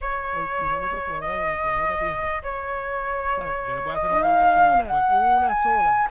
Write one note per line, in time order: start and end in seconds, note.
0.01 1.20 C#5
1.20 2.42 D#5
2.42 3.94 C#5
3.94 4.22 D#5
4.22 4.82 F5
4.87 5.47 F#5
5.47 6.08 G#5